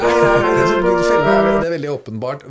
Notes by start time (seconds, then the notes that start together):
0.00 A#3 F4 A#4 D5
0.41 A3 C5
0.80 A#3 A#4 D5
1.22 G3 G4 E5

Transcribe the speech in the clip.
Nei, nei, nei, det, er- fellene er, det er veldig åpenbart.